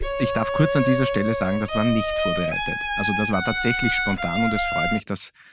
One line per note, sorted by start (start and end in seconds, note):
0.02 1.68 C#5
1.68 2.51 D#5
2.51 3.32 G#5
3.32 4.16 F#5
4.17 5.00 F5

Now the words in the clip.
Ich darf kurz an dieser Stelle sagen, das war nicht vorbereitet. Also das war tatsächlich spontan und es freut mich, dass